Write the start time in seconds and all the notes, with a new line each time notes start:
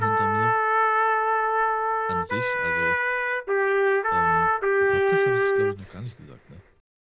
0.00 A4
2.29 B4
3.47 G4
4.03 A4
4.62 G4